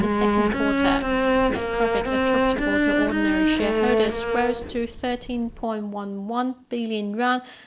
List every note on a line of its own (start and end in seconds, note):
0.00 0.51 G#3
0.52 1.01 C#4
1.01 1.52 C4
1.54 2.05 A#3
2.05 2.56 C4
2.59 3.10 D4
3.10 3.59 D#4
3.59 4.10 A3
4.10 4.61 A#3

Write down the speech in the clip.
the second quarter. Net profit attributable to ordinary shareholders rose to 13.11 billion yuan